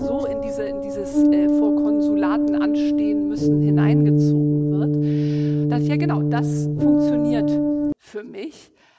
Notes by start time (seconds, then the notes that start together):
0.00 C#4
1.12 D4
3.38 D3
6.78 D4